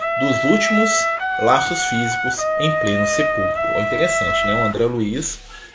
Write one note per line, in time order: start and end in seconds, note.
0.00 1.18 E5
1.19 2.36 F#5
2.37 3.55 D#5
3.55 4.72 E5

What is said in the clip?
dos últimos laços físicos em pleno sepulcro. É interessante, né? O André Luiz,